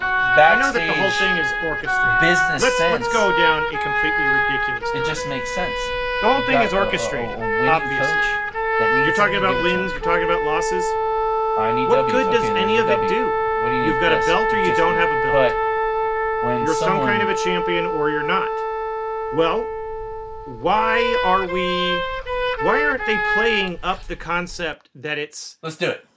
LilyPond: \new Staff \with { instrumentName = "oboe" } { \time 4/4 \tempo 4 = 81 fis'4 gis'4. fis'4 b'8 | ais'4 gis'4. ais'8 b'4~ | b'2 a'8 gis'4 a'8~ | a'8 b'4 a'2~ a'8~ |
a'1~ | a'1~ | a'1 | b'4 c''4 b'8 a'8 gis'4 | }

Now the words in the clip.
I know that the whole thing is orchestrated. business Let's sense. let's go down a completely ridiculous. It just makes sense. the whole You thing got is a- a- orchestrated. A, winning obviously. coach that needs You're talking something, about give it to wins. him. You're talking about losses. I need What W's. good does Okay, there's any your of it W. do? What do you need? You've got a belt or you Just don't need- have a belt. But when You're some kind of a champion or you're not. Well, why are we? Why aren't they playing up the concept that it's let's do it.